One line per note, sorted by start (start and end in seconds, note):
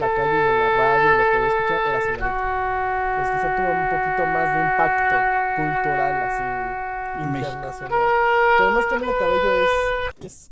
0.00 2.18 A4
2.19 7.89 F#4
7.89 8.99 A#4
9.01 10.11 B4